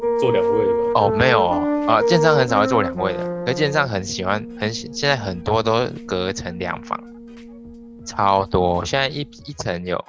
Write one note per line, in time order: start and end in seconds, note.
0.00 0.97 A#3
0.97 1.45 A3
1.49 1.98 D4
1.98 2.46 A#3
2.46 2.93 C4
2.93 3.88 F3
3.88 9.44 A#3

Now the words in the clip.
做两位吧？哦，没有哦，啊，建商很少会做两位的，可是建商很喜欢，很喜，现在很多都隔成两房，超多。现在一一层有，